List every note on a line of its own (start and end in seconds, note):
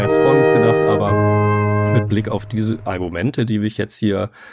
0.00 1.04 D#3
0.00 1.05 A#3
0.00 1.03 G4
0.00 1.03 D#5
1.05 2.10 G#2
1.05 2.08 G#3
1.05 2.07 D#4
1.05 2.08 C5